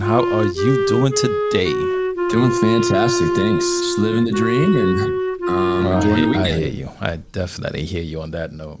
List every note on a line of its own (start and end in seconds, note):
0.00 0.54 F4
0.54 1.08 G4
1.08 1.61 G#4
1.61 2.14 F#4
2.14 4.28 F4
4.30 5.37 F#4
5.38 5.90 F4
5.90 6.43 D#4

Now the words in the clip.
How are you doing today? Doing fantastic, thanks. Just living the dream and um, I, enjoying the I hear you. I definitely hear you on that note.